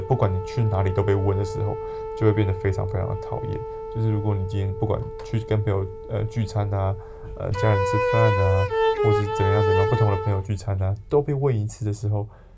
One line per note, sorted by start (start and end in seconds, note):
0.00 7.50 A4
7.53 8.68 B4
8.68 8.96 A4
8.96 9.25 G#4
9.25 10.40 A4